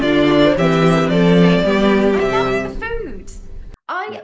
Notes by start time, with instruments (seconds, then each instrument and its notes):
0.00 cello D3, viola D4, violin F4 D5
0.56 cello E3, viola C4, violin G4 E5
1.08 cello F3, violin A4 D5
1.63 cello G3, viola B3, violin G4
2.17 cello C3, viola G3, violin E5